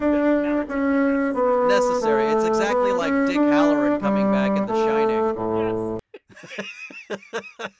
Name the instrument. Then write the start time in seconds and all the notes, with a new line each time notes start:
bassoon
0.00 D4
0.68 C#4
1.34 B3
2.00 A3
2.66 B3
3.00 C#4
3.33 D4
4.00 G3
4.67 A3
5.35 A2